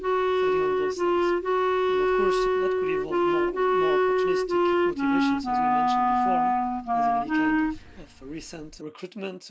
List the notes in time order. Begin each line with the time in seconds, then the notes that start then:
0.00 F#4
0.95 F4
1.41 F#4
3.08 F4
3.53 F#4
4.46 F4
4.93 C#4
5.42 B3
6.84 A#3
7.25 D#4